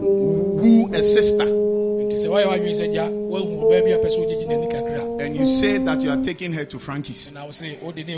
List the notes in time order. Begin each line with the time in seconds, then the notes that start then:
0.00 G3
0.90 G#3
3.59 A3
4.46 A#3
5.36 C4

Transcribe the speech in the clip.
woo a sister nti sɛ woayɛ w'adwene sɛ gya woahu ɔbaa bi a pɛ sɛ wogyegye n'ani kakra and you say that you are taking her to Frankie's na wo se wode ne